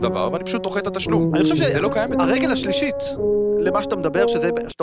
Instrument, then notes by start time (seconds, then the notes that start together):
tuba
0.00 F#3
1.05 E3
1.30 D#3
1.55 C#3
1.82 C#4
2.09 C4
2.64 C#4
3.17 G#3
3.65 C#4
4.15 A#3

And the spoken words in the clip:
דבר, ואני פשוט דוחה את התשלום. אני חושב שזה לא קיים יותר. הרגל השלישית למה שאתה מדבר, שזה, שאתה